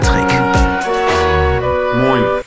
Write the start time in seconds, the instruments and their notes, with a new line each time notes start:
0.00 bassoon F#3, clarinet C#4, oboe A#4, flute F#5
0.82 bassoon A#3, clarinet F#4, oboe C#5
1.61 bassoon B3, oboe B4, flute D5
2.01 clarinet G4